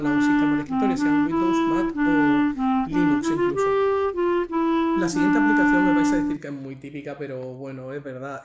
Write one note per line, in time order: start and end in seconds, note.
0.00 0.64 D4
0.67 0.96 C4
0.96 1.28 D4
1.28 1.92 E4
1.93 2.54 D4
2.54 2.86 C4
2.90 3.21 D4
3.21 3.36 E4
3.36 3.52 F4
3.53 4.13 G4
4.13 4.45 F4
4.49 5.11 E4
5.11 6.37 D4